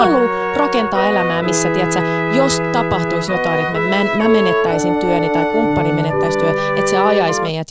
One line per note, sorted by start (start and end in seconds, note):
0.01 0.93 F#3
0.01 1.42 F#4
0.01 0.93 A#4
0.01 0.94 C#5
0.93 1.40 B3
0.93 4.21 B4
0.93 1.41 D#5
1.41 3.27 E3
1.41 3.27 G#4
1.41 3.28 E5
3.27 3.71 B3
3.27 3.73 F#4
3.27 3.74 D#5
3.71 4.18 G#3
3.71 4.67 E4
3.71 4.19 E5
4.19 4.68 A3
4.19 6.08 A4
4.19 4.66 C#5
4.67 5.62 D4
4.67 6.56 D4
4.67 6.08 F#5
5.63 6.10 D3
6.08 7.50 G3
6.08 7.26 B4
6.08 7.50 D5
6.56 7.26 G4
7.26 7.50 F4
7.26 7.49 A4